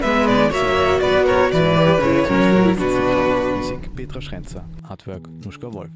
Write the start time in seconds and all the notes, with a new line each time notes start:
0.00 G#3 B3 B4 E5
0.26 D5
0.49 A#3 F#4 C#5 E5
1.00 B3 B4 D5
1.25 A#4 C#5
1.51 E3 B4 D5
1.75 G4
1.98 C#3 E4 C#5
2.26 F#3 C#4 A#4
2.52 F#4
2.64 E4
2.75 B2 D4 F#4 B4